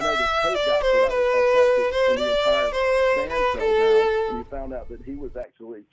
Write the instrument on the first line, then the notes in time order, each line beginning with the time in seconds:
violin
0.00 E5
0.54 D5
0.81 C5
1.09 B4
1.91 C5
2.16 D5
2.71 C5
3.29 B4
3.59 A4